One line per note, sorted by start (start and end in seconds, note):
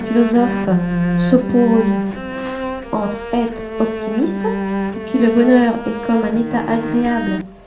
0.00 0.35 A3
0.35 0.68 G3
0.68 1.38 F3
1.40 2.10 G3
2.15 2.82 C4
2.82 3.52 A#3
3.52 4.22 A3
4.22 4.93 G3
4.93 5.63 A3
5.65 6.33 A#3
6.33 7.04 D#3
7.07 7.41 D#4